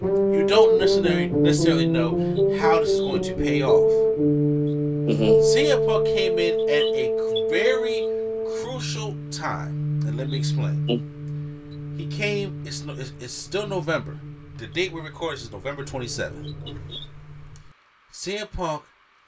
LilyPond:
\new Staff \with { instrumentName = "tuba" } { \time 4/4 \tempo 4 = 115 g4 a8 g8 f8 d8 e4 | f8 g8 a8 g8 fis8 d8 a4 | d2 a2~ | a1~ |
a8 d2.~ d8~ | d1~ | d1~ | d1 | }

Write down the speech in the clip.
You don't necessarily necessarily know how this is going to pay off. Mhm. CM Punk came in at a very crucial time, and let me explain. Mm. He came. It's, no, it's it's still November. The date we record this is November twenty seventh. CM Punk.